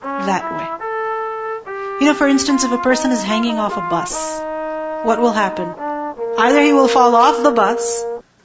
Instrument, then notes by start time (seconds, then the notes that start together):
trombone
0.02 C#4
0.38 E4
0.80 A4
1.66 G4
2.48 F4
2.90 D#4
3.28 F4
3.47 D#4
3.69 F4
4.12 D#4
5.77 D4
6.16 A#3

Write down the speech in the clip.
that way. You know, for instance, if a person is hanging off a bus, what will happen? Either he will fall off the bus